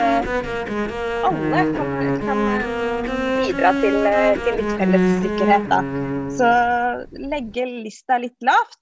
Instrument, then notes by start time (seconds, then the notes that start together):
cello
0.00 C#4
0.25 B3
0.44 A#3
0.68 G#3
0.89 A#3
1.30 D#3
1.78 C#3
2.20 G#3
2.60 A#3
3.07 C4
3.51 C#4
4.12 C4
4.36 A#3
4.58 G#3
4.79 F#3
5.22 G#3
5.65 C#3